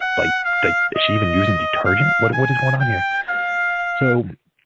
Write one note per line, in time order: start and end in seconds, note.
0.00 0.45 F#5
0.45 0.91 F5
0.94 1.85 D#5
1.85 2.31 F5
2.32 2.78 G#5
2.79 3.25 G5
3.26 4.19 F5